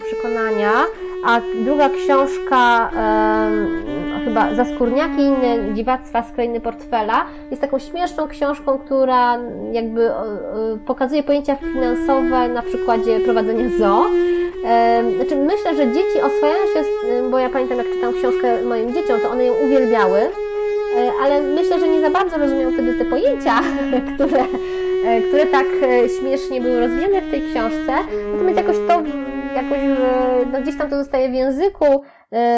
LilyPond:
\new Staff \with { instrumentName = "viola" } { \time 4/4 \tempo 4 = 62 a'4 fis'2 e'4 | d'4 cis'4 d'2~ | d'1 | e'4 fis'4 f'4 fis'4 |
gis'2 fis'4. gis'8 | a'4 gis'4 fis'4 e'4 | cis'4 fis'2~ fis'8 e'8 | dis'4 gis4 cis'2 | }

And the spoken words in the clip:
przekonania. A druga książka, um, chyba Zaskórniaki i inne dziwactwa z krainy portfela, jest taką śmieszną książką, która jakby um, pokazuje pojęcia finansowe na przykładzie prowadzenia zoo. Znaczy, myślę, że dzieci oswajają się, bo ja pamiętam, jak czytam książkę moim dzieciom, to one ją uwielbiały. E, ale myślę, że nie za bardzo rozumiał wtedy te pojęcia, które, e, które tak e, śmiesznie były rozwijane w tej książce. Natomiast jakoś to, jakoś, no gdzieś tam to zostaje w języku.